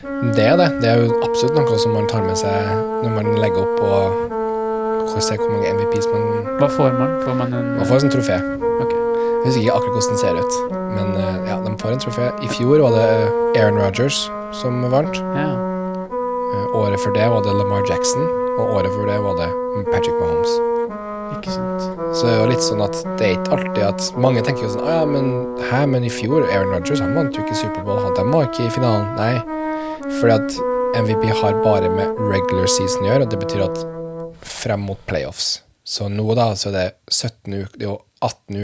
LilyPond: \new Staff \with { instrumentName = "bassoon" } { \time 4/4 \tempo 4 = 56 cis'4 ais4 a4 ais4 | a4 ais4 c'4 cis'4 | ais4 b4 fis4 gis4 | ais4 gis4 fis4 b4~ |
b2~ b8 ais4 gis8 | fis8 e4 fis4 b,4.~ | b,8 b8 cis'8 dis'8 b8 e'4 dis'8 | cis'8 b8 a4 b4 e4 | }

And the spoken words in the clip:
Det er det. Det er jo absolutt noe som man tar med seg når man legger opp og ser hvor mange MVPs man Hva får man? Får man en Man får en trofé. Ok. Jeg husker ikke akkurat hvordan den ser ut, men eh, ja, de får en trofé. I fjor var det eh, Aaron Rodgers som vant. Ja. Året før det var det Lamar Jackson, og året før det var det Patrick Mahomes. Ikke sant. Så det er jo litt sånn at det er ikke alltid at Mange tenker jo sånn ah, ja, men, Hæ, men i fjor, Aaron Rodgers han vant jo ikke Superbowl. Han de var ikke i finalen. Nei. Fordi at MVP har bare med regular season å gjøre, og det betyr at frem mot playoffs Så nå, da, så er det 17 uker Det er jo 18